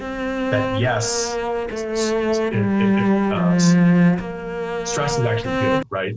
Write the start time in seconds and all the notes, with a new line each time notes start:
0.00 C4
0.85 A#3
1.70 A3
2.52 G3
3.34 F3
4.19 A#3
5.44 C4